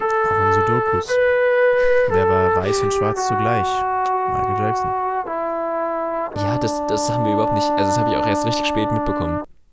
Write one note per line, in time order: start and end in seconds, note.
0.00 1.05 A4
1.08 2.10 B4
2.10 2.62 A4
2.63 3.16 G4
3.16 5.26 F#4
5.26 6.31 E4
6.31 9.44 D4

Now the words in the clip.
auch in Sudokus. Wer war weiß und schwarz zugleich? Michael Jackson. Ja, das, das haben wir überhaupt nicht, also das habe ich auch erst richtig spät mitbekommen,